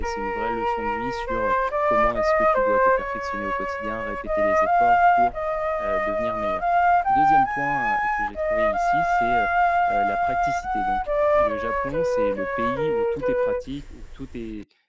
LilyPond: \new Staff \with { instrumentName = "flute" } { \time 4/4 \tempo 4 = 141 ais'2. c''4 | d''4 dis''4 c''4 cis''4~ | cis''2 dis''4 f''4~ | f''8 dis''2. f''8~ |
f''8 g''4 gis''2 dis''8~ | dis''8 f''2.~ f''8~ | f''4 fis''4 d''4 cis''4 | b'4 cis''4 ais'4 b'4 | }